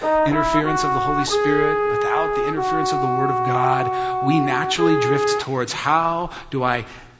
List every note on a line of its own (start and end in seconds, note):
0.02 0.31 D#4
0.31 0.63 E4
0.64 1.27 F#4
1.29 2.56 G#4
2.56 4.77 F#4
4.77 5.41 G#4